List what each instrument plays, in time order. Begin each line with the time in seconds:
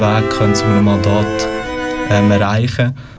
0.00 cello C4, viola E4, violin G4 E5
0.45 cello B3
0.84 cello A3, violin C5 F#5
1.63 cello B3, viola D#4, violin B4